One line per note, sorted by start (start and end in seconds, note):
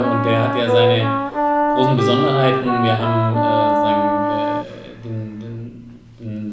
0.00 0.65 C#4
0.65 0.98 B3
0.98 1.32 C#4
1.32 1.97 D4
1.97 2.64 G4
2.66 2.99 F#4
3.01 3.33 E4
3.33 4.66 D4